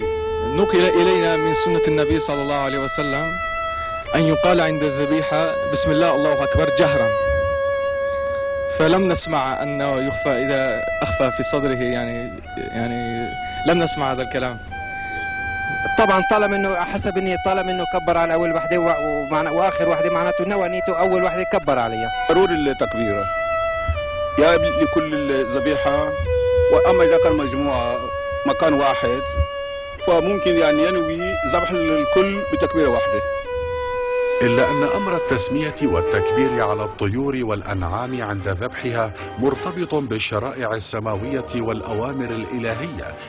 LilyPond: \new Staff \with { instrumentName = "violin" } { \time 4/4 \tempo 4 = 52 a'2 e''4. d''8 | cis''1 | e''2~ e''8. fis''4~ fis''16~ | fis''8. g''2 fis''4 e''16~ |
e''8. d''4 e''4 fis''4 e''16~ | e''8. d''4 cis''4 b'4 cis''16~ | cis''2 d''4 e''8 d''8 | cis''4 b'2 a'4 | }